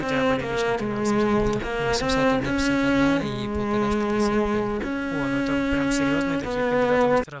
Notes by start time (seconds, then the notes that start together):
0.00 C4
0.39 A#3
0.79 G#3
1.63 A#3
1.99 C4
2.44 C#4
3.20 G#3
4.83 C#4
6.43 B3